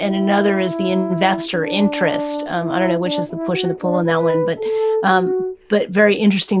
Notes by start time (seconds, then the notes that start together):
0.00 E4
1.52 D4
2.54 E4
3.03 D4
3.29 E4
3.51 F#4
3.81 D4
4.04 B4
4.56 A4
5.06 F#4